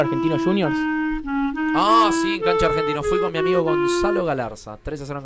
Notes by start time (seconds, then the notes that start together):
0.00 E4
0.61 D#4
1.23 C#4
1.53 D#4
1.84 E4
2.39 A4
3.00 G#4
3.33 F#4
3.63 F4